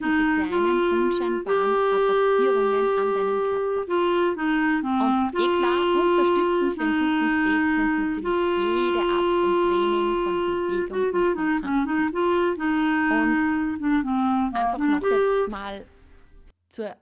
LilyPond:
\new Staff \with { instrumentName = "clarinet" } { \time 4/4 \tempo 4 = 124 dis'4 f'2 g'4~ | g'1 | f'4 dis'4 c'4 f'4~ | f'2 dis'2~ |
dis'4 f'2.~ | f'2~ f'8 fis'8 f'8 dis'8 | cis'8 dis'8 f'4 dis'2~ | dis'8 d'8 c'4 ais8 d'8 g'4 | }